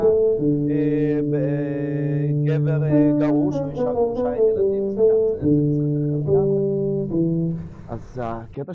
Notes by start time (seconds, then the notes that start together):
0.00 A3
0.38 D3
2.89 D4
3.51 C#4
3.76 B3
3.94 A#3
4.16 B3
4.36 A3
4.56 G3
4.96 A3
5.41 D3
6.26 G3
7.10 E3